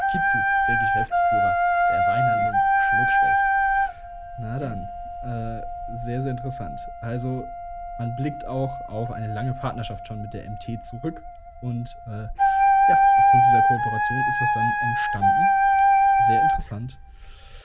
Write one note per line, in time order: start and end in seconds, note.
0.00 1.06 G5
1.10 2.51 F5
2.51 3.88 G5
3.88 12.35 F5
12.38 13.76 G5
13.76 15.17 G#5
15.20 16.61 G5